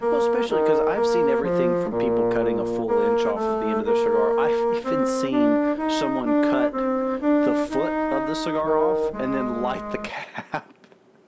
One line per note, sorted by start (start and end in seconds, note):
0.00 0.48 A#3
0.49 0.95 D#3
0.95 1.42 A#3
1.42 1.90 F3
1.90 2.86 A#2
2.87 3.34 A#3
3.34 3.82 A3
3.85 4.81 A#3
4.83 5.31 C4
5.31 5.77 D4
5.77 6.24 D#4
6.24 6.72 D4
6.72 7.20 C4
7.20 7.68 D4
7.69 8.63 D#4
8.63 9.11 D#3
9.12 10.08 G#3